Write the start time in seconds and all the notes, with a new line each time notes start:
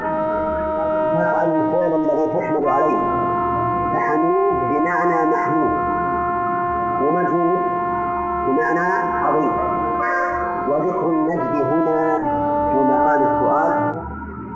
0.00 D#4
2.63 F4
11.35 E4
12.21 D4